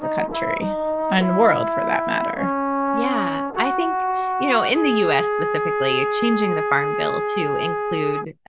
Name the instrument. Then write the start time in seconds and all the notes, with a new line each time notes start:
trombone
0.00 D#4
0.31 E4
0.59 D#4
1.20 E4
2.36 C#4
3.55 F#4
4.74 G#4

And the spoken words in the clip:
the country and world for that matter? Yeah, I think, you know, in the US specifically, changing the farm bill to include